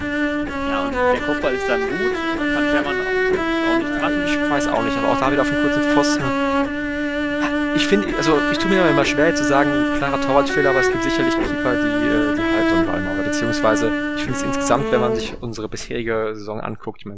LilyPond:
\new Staff \with { instrumentName = "cello" } { \time 4/4 \tempo 4 = 126 d'4 cis'4 b8 d'8 g'4 | fis'8 e'8 d'4 fis'4 e'4 | d'2 cis'4 d'4~ | d'4 cis'4 d'2~ |
d'4 e'8 d'8 e'4 d'4~ | d'4 cis'4 fis'4 e'4 | d'2 e'4 d'4~ | d'2 cis'4 a4 | }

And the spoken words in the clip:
ja, und der Kopfball ist dann gut, da kann Fährmann auch, nichts ja, machen. Ich weiß auch nicht, also auch da wieder auf einen kurzen Pfosten. Ich finde, also ich tue mir immer schwer zu sagen, klarer Torwartfehler, aber es gibt sicherlich Keeper, die, äh, die halten so einen Ball mal. Oder beziehungsweise, ich finde es insgesamt, wenn man sich unsere bisherige Saison anguckt, ich meine,